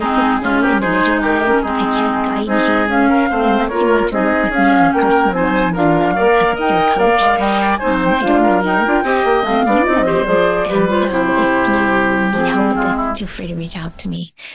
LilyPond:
<<
  \new Staff \with { instrumentName = "flute" } { \time 4/4 \tempo 4 = 146 gis'4. ais'8 c''4 ais'4 | gis'2 dis''4 f''4~ | f''4 cis''4 dis''4 f''4 | g''4 gis''4 f''2 |
g''4 f''4 g''4 gis''8 g''8 | f''4 g''2 f''4 | dis''4 d''4. c''4.~ | c''2 gis'2 | }
  \new Staff \with { instrumentName = "oboe" } { \time 4/4 dis'4 f'8 g'8 gis'4 g'4 | dis'2 gis'4. ais'8 | c''4 ais'4 gis'2 | ais'4 c''4 ais'4 d''4 |
dis''4 d''4 dis''8 d''8 c''4~ | c''8 ais'4. dis''4. d''8~ | d''8 c''4. b'4 g'4~ | g'2. f'8 e'8 | }
  \new Staff \with { instrumentName = "clarinet" } { \time 4/4 c'4 cis'4 dis'4. cis'8 | c'2 dis'4 cis'4 | c'4 f'4 dis'4 cis'4~ | cis'4 dis'4 f'4 ais'4~ |
ais'2. dis'4 | f'4 dis'8 f'8 g'4 c'8 d'8 | dis'8 g'8 gis'4 g'8 f'8 e'4~ | e'2 c'2 | }
  \new Staff \with { instrumentName = "bassoon" } { \time 4/4 gis4 cis4 gis4 dis4 | gis2 c'4 cis'4 | a4 ais4 c'4 cis'4 | ais4 c'4 d'4 ais4 |
dis'4 ais8 gis8 g4 c'4 | d'4 dis'8 d'8 c'8 ais8 a8 b8 | c'4 f4 g4 c4~ | c2 f8 g8 gis4 | }
>>